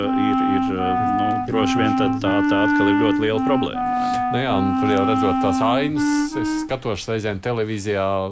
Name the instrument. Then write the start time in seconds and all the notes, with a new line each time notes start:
clarinet
0.00 C4
0.74 B3
1.48 C4
2.21 D4
3.30 C4
3.71 B3
4.45 C4
5.92 D4
6.28 D#4